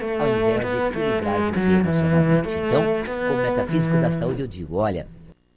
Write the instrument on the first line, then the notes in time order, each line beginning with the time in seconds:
cello
0.00 A3
0.62 B3
0.93 A3
1.22 G#3
1.55 F#3
1.84 E3
2.44 A3
3.06 B3
3.67 E3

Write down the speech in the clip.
ao invés de equilibrar você emocionalmente. Então, como metafísico da saúde, eu digo, olha,